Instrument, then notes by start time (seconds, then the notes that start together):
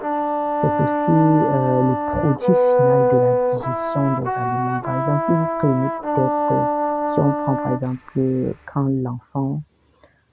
trombone
0.00 D4
2.39 B3
3.62 E4
4.25 F#4
4.83 E4
6.02 D4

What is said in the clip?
C'est aussi euh, le produit final de la digestion des aliments. Par exemple, si vous prenez peut-être, si on prend par exemple quand l'enfant